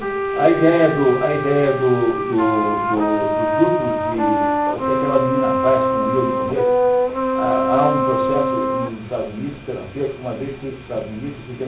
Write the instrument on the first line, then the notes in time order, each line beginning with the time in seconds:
trombone
0.01 G4
2.38 F4
2.99 D#4
4.17 D4
4.77 C4
6.53 B3
7.12 C4